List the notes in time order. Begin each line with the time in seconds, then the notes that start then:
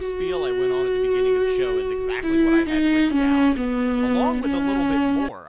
0.00 F#4
2.23 E4
2.66 D#4
3.11 C#4
3.56 B3
4.42 C#4